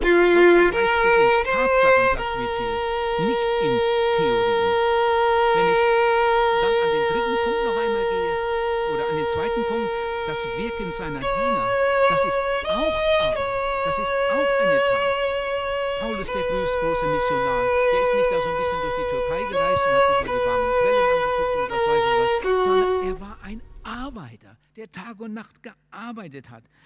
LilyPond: \new Staff \with { instrumentName = "violin" } { \time 4/4 \tempo 4 = 83 f'4 ais'4 c''4 ais'4~ | ais'1~ | ais'1~ | ais'2.~ ais'8 cis''8~ |
cis''4. dis''4 cis''4.~ | cis''2~ cis''8 b'4.~ | b'2. cis''4 | b'2 ais'4 fis'4 | }